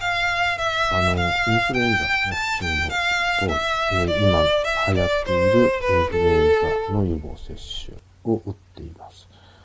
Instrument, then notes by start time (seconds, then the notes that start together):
violin
0.00 F5
0.57 E5
1.16 F5
1.73 G5
2.31 A5
2.61 G5
2.89 F5
3.48 E5
4.07 D5
4.64 E5
4.95 D5
5.26 C5
5.80 B4
6.12 A4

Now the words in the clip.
あの、インフルエンザはね、普通の通り、えー、今流行っているインフルエンザの予防接種を打っています。